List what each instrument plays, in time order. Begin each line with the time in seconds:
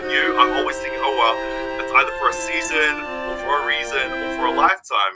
0.00 cello D#4 F#4, clarinet C5, oboe D#5
0.66 cello E4 G4, oboe A#5
2.02 cello F4, oboe A5
2.37 cello E4
2.70 cello D4, clarinet D5
3.05 cello C4
3.37 cello A#3, oboe G5
4.02 cello E4, clarinet C5
4.08 cello C4
4.38 clarinet A#4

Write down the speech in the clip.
new, I'm always thinking, oh well, it's either for a season or for a reason or for a lifetime,